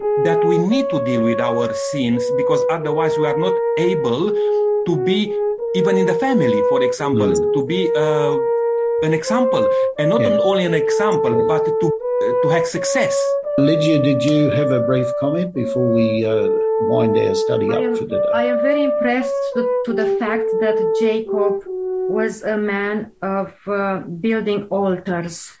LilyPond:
\new Staff \with { instrumentName = "horn" } { \time 4/4 \tempo 4 = 86 gis'4 cis''2 b'4 | ais'2 gis'4 fis'8 gis'8 | ais'4 b'4 gis'4 ais'4~ | ais'4~ ais'16 c''4 d''4 a'8.~ |
a'4~ a'16 b'4 cis''4 d''8.~ | d''2~ d''16 cis''4 a'8.~ | a'2 d''4. cis''8 | b'8 g'8 a'4. g'8 fis'4 | }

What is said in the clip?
that we need to deal with our sins because otherwise we are not able to be even in the family, for example, to be uh, an example, and not Yeah. only an example, but to uh, to have success. Lydia, did you have a brief comment before we uh, wind our study I up am, for today? I am very impressed to, to the fact that Jacob was a man of uh, building altars.